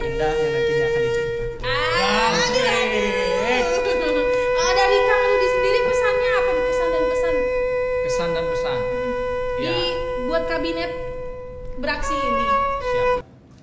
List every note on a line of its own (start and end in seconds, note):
0.00 1.59 A#4
1.61 12.01 B4
12.02 12.80 C#5
12.80 13.20 B4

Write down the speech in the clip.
indah yang nantinya akan diceritakan Ah, aduh, aduh. Kalau dari Kang Rudi sendiri pesannya apa nih kesan dan pesan Kesan dan pesan. di Ya, buat kabinet beraksi ini? siap.